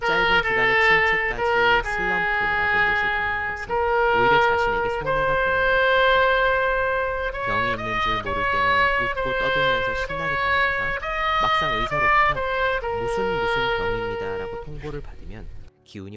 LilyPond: \new Staff \with { instrumentName = "oboe" } { \time 4/4 \tempo 4 = 131 ais'4 a'2 ais'4 | gis'1 | ais'2. c''4~ | c''1 |
cis''4 dis''4 cis''2 | c''2 cis''2 | dis''2 d''4 c''4 | ais'1 | }